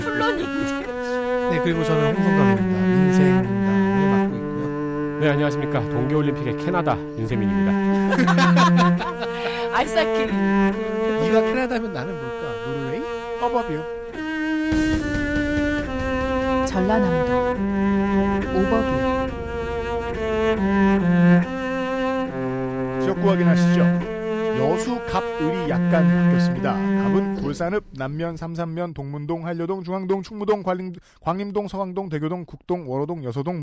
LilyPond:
\new Staff \with { instrumentName = "cello" } { \time 4/4 \tempo 4 = 70 d'8 cis'8 b4 a8 g8 fis4 | g4 d2.~ | d8 g4 f4 ais4 a8 | g8 a4 ais2~ ais8~ |
ais8 dis'4 d'4 c'4 b8~ | b8 g4 c'4 ais4 a8 | g8 f8 c'4 c4 f4 | a4 ais4 f4 g4 | }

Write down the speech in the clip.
플러닝. 네, 그리고 저는 홍성갑입니다. 민생당을 맡고 있고요. 네, 안녕하십니까. 동계올림픽의 캐나다 윤세민입니다. 아이스하키 그 대표. 네가. 캐나다면 나는 뭘까? 노르웨이? 어바비요. 전라남도 오버뷰 지역구 확인하시죠. 여수, 갑, 을이 약간 바뀌었습니다. 갑은 돌산읍, 남면, 삼산면, 동문동, 한려동, 중앙동, 충무동, 광림, 광림동, 서강동, 대교동, 국동, 월호동, 여서동,